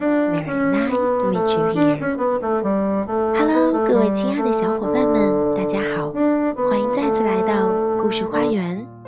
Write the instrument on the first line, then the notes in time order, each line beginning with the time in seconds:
bassoon
0.00 D4
0.46 C#4
0.89 B3
1.33 A3
1.74 D4
2.00 C#4
2.17 B3
2.41 A3
2.63 G3
3.06 A3
3.52 B3
3.72 A3
3.92 G3
4.36 A3
4.81 D3
6.12 D4
6.55 B3
7.00 A3
8.31 D3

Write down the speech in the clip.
Very nice to meet you here. Hello，各位亲爱的小伙伴们，大家好，欢迎再次来到故事花园。